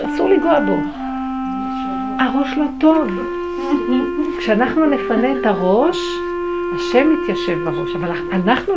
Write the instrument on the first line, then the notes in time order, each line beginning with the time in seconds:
clarinet
0.00 D4
0.92 C4
2.88 F4
4.81 G4
5.78 F4